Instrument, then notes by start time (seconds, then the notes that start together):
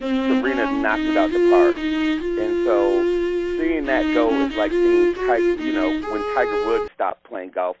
viola
0.00 C4
0.43 C#4
0.90 D#4
1.30 F4
1.76 D#4
2.19 F4
3.86 D#4
4.27 C#4
4.50 D#4
4.70 F4
5.16 F#4
5.35 F4
5.57 D#4
6.02 G#4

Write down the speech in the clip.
Serena knocked it out the park. And so seeing that go is like seeing, Ti- you know, when Tiger Woods stopped playing golf